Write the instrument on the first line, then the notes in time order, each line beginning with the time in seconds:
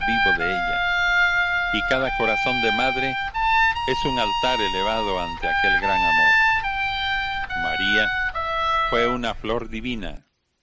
oboe
0.00 G5
0.39 F5
2.05 G5
3.34 A5
3.74 A#5
5.42 G5
5.82 A5
6.63 G5
7.49 F#5
8.34 E5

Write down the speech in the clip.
vivo de ella, y cada corazón de madre es un altar elevado ante aquel gran amor. María fue una flor divina,